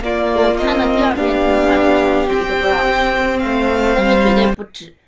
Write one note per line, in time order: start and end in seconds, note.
0.00 1.13 A#3
0.00 0.59 A#3
0.00 1.17 F4
0.00 0.57 D5
0.57 1.16 C4
0.57 1.13 D#5
1.16 2.29 B3
1.16 2.27 D4
1.16 3.42 G4
1.16 2.29 F5
2.27 4.53 C4
2.27 3.44 C4
2.27 3.39 G5
3.39 3.97 A3
3.39 4.54 C5
3.39 4.52 F5
3.97 4.54 G3